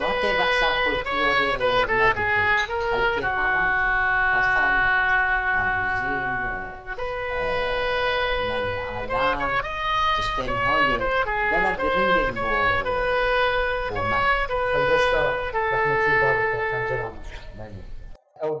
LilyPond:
\new Staff \with { instrumentName = "oboe" } { \time 4/4 \tempo 4 = 112 b'2 cis''4 b'8 a'8 | gis'4 ais'4 fis'2~ | fis'1~ | fis'4 b'2.~ |
b'4 c''8 cis''8 dis''4. cis''8~ | cis''8 c''8 gis'4 c''4 cis''4 | b'2 cis''4 b'4~ | b'4 a'2. | }